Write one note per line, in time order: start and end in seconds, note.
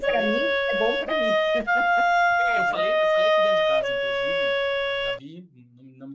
0.02 1.07 C#5
1.07 1.61 D#5
1.66 2.75 F5
2.75 3.82 D#5
3.82 5.18 C#5